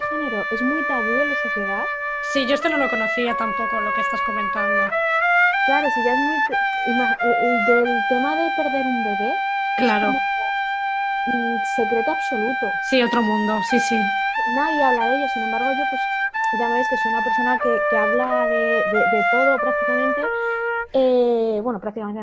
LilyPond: \new Staff \with { instrumentName = "trumpet" } { \time 4/4 \tempo 4 = 92 d''1 | e''4 cis''2 d''8 e''8 | f''8 g''8 a''4 g''4 f''4 | g''1~ |
g''1 | ais''4 g''4 a''4 g''4~ | g''4 a''2 d''4 | dis''4 f''4 d''4 ais'4 | }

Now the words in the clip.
género es muy tabú en la sociedad. Sí, yo esto no lo conocía tampoco, lo que estás comentando. Claro, si ya es muy... del tema de perder un bebé. Claro. Mm, secreto absoluto. Sí, otro mundo, sí, sí. Nadie habla de ello, sin embargo, yo pues ya me veis que soy una persona que, habla de, de, todo prácticamente eh, bueno, prácticamente